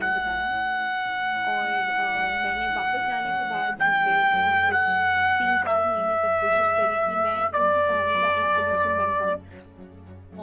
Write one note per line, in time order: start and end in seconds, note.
0.00 3.75 F#5
3.79 4.71 G5
4.71 5.65 F#5
5.65 7.53 E5
7.53 9.40 D5